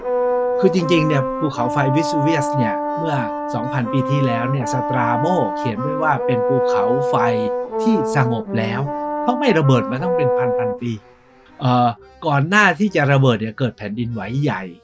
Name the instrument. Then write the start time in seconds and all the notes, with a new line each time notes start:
trombone
0.00 B3
0.78 C4
1.53 D4
3.82 C4
4.60 D4
5.74 C4
6.16 B3
7.68 A3
8.44 G3
8.83 D4
9.60 C4
10.01 B3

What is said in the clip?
คือจริงๆเนี่ยภูเขาไฟวิสุเวียสเนี่ยเมื่อ 2,000 ปีที่แล้วเนี่ยสตราโบ เขียนไว้ว่าเป็นภูเขาไฟที่สงบแล้วเพราะไม่ระเบิดมาต้องเป็นพันพันปีก่อนหน้าที่จะระเบิดเนี่ยเกิดแผ่นดินไหวใหญ่